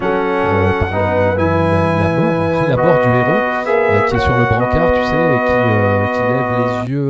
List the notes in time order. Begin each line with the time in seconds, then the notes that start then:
0.00 F#3 C#4 A4 F#5
0.92 B3 D#4 B4
1.35 E3 E4 G#5
2.76 B3 F#4 D#5
3.65 A#3 G#4 E5
4.11 F#4 C#5 F#5
4.57 B3 B4 D#5